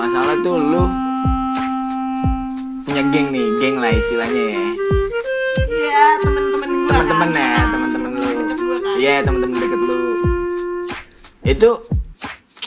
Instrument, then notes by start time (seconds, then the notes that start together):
clarinet
0.00 F4
0.47 C4
2.87 C#4
3.33 G#4
3.79 A#4
4.26 G#4
4.51 F4
4.75 G4
5.10 A#4
5.24 C5
5.68 A#4
5.92 G#4
6.16 G4
6.64 F4
7.12 D#4
8.10 C#4
8.33 D#4
8.57 F4
8.80 G4
9.03 G#4
9.25 F#4
9.50 F4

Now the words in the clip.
nggak salah tuh lu punya geng nih geng lah istilahnya ya. Iya temen-temen gue teman-teman kan. ya Ah, teman-teman lu. kan. Iya teman-teman deket lu. Itu